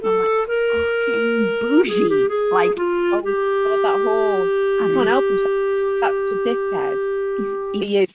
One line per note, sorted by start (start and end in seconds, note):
0.00 0.46 A4
0.47 1.85 A#4
1.87 2.09 G#4
2.09 2.28 G4
2.28 2.74 G#4
2.75 3.21 F4
3.23 7.84 G4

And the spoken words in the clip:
And I'm like, fucking bougie. Like, Oh my god, that horse. I can't help himself. Such a dickhead. he's, He he's is.